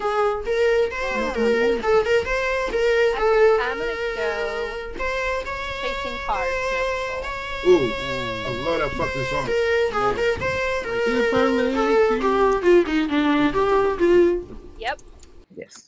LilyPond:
\new Staff \with { instrumentName = "viola" } { \time 4/4 \tempo 4 = 133 gis'4 ais'4 c''4 ais'4 | a'8 ais'8 c''4 ais'4 a'4 | ais'2. c''4 | cis''2 c''2 |
cis''1 | c''4 ais'4 gis'8 ais'8 c''4 | ais'2 a'4 g'4 | f'8 dis'8 d'4 g'4 f'4 | }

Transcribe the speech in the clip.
Huh. I think I'm gonna go chasing cars, snow patrol. Ooh, Ooh, I love that fucking song. man, great If. I lay here, was it the, the, the- yeah, Yep. yes.